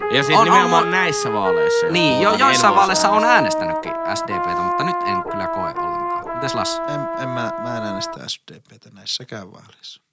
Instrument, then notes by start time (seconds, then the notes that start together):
trombone
0.00 G#4
1.44 A#4
1.92 D#4
2.40 F4
2.91 D#4
3.84 E4
4.30 F4
5.27 E4
5.75 F4
6.26 E4